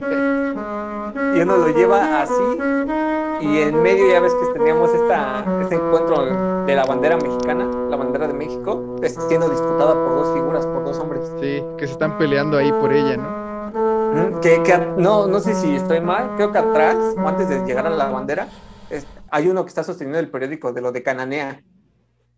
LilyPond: \new Staff \with { instrumentName = "bassoon" } { \time 4/4 \tempo 4 = 105 cis'4 gis4 cis'8 b8 ais8 dis'8 | b8 cis'8 dis'4 gis8 ais8 b4 | ais4 gis8 fis8 e4 fis4 | b,1 |
e1~ | e4 gis4 a4 gis4 | a4 e2 fis4 | gis4 a4 fis4 gis4 | }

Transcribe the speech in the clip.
Y uno lo lleva así, y en medio ya ves que teníamos esta, este encuentro de la bandera mexicana, la bandera de México, siendo disputada por dos figuras, por dos hombres. Sí, que se están peleando ahí por ella, ¿no? Que, no, no sé si estoy mal, creo que atrás, o antes de llegar a la bandera, es- hay uno que está sosteniendo el periódico de lo de Cananea,